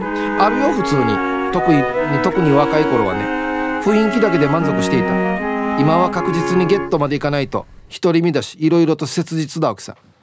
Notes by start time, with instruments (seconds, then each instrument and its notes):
0.00 cello G#3, clarinet D#4, flute G#4, trumpet B4
0.75 cello A#3, clarinet C#4, trumpet C#5
1.15 flute F#4
1.53 clarinet B3, cello B3, trumpet D#5
1.92 clarinet D#4, flute B4, trumpet E5
2.29 cello C#4, clarinet E4, flute A#4, trumpet F#5
3.06 cello C4, clarinet D#4, flute G#4
3.83 clarinet C#4, cello C#4, trumpet E5
4.60 cello F#3, flute A#4, trumpet D#5
5.00 clarinet C4
5.20 clarinet A#3
5.38 cello G#3, clarinet C4, flute G#4
6.14 cello C#3, clarinet F4, trumpet C#5